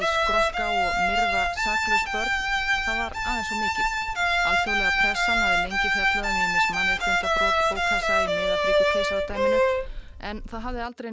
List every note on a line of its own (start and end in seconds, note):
0.00 0.52 E5
0.53 1.55 F5
1.55 2.06 A5
2.06 3.09 G5
3.14 4.14 A5
4.14 4.66 F5
4.66 5.14 G5
5.14 5.66 F5
5.70 6.22 G5
6.23 6.73 A5
6.73 6.99 G5
7.00 7.23 F5
7.23 7.74 E5
7.76 8.01 F5
8.02 8.27 E5
8.27 9.30 D5
9.34 9.86 C5